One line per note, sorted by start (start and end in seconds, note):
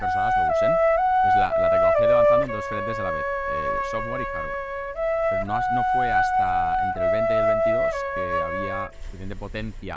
0.00 0.49 F#5
0.49 0.97 E5
0.97 1.46 F#5
1.49 1.94 E5
1.94 2.44 D5
2.47 4.94 C#5
4.94 5.44 E5
5.46 6.95 F#5
6.95 7.92 E5
7.92 8.91 C#5